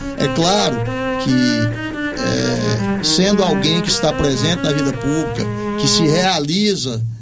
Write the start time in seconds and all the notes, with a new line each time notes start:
0.00 C#4
0.18 C4
0.43 A#3
0.86 C4
1.28 D4
1.74 D#4
1.94 D4
2.16 C4
2.39 A#3
2.57 G#3
2.78 G3
3.01 D#3
3.26 G#3
3.47 G3
3.65 G#3
3.89 A#3
4.10 C4
4.32 G#3
4.54 C#4
4.93 A#3
5.39 G#3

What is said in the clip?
É claro que, é, sendo alguém que está presente na vida pública, que se realiza